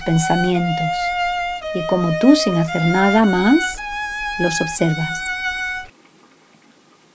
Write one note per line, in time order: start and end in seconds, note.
0.00 0.54 F#5
0.54 1.61 F5
1.61 2.67 D#5
2.67 3.20 F5
3.23 3.76 F#5
3.76 4.78 G#5
4.78 5.85 F#5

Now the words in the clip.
pensamientos y cómo tú sin hacer nada más los observas.